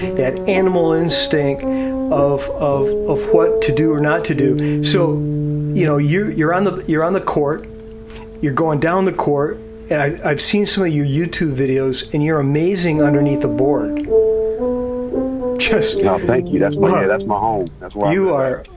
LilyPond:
\new Staff \with { instrumentName = "tuba" } { \time 4/4 \tempo 4 = 111 fis4 fis'4 cis'4 c'4 | cis'4 gis4 a2 | d2. a4~ | a1~ |
a1~ | a1 | d'2 a4 b4 | c'8 b8 a8 g8 f8 d8 g4 | }